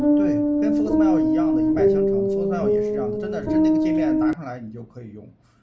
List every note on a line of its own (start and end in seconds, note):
0.00 0.86 D4
0.88 1.74 D#4
1.77 2.59 G3
2.59 3.45 G#3
3.46 4.32 D#4